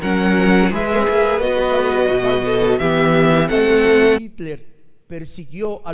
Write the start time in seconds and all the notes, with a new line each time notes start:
0.00 F#3 C#4 A#4 F#5
0.71 G#3 G#4 B4 E5
1.08 A#3
1.38 B3 F#4 D#5
2.09 B2
2.44 A4
2.78 E3 B3 G4 E5
3.48 A3 C4 A4 F#5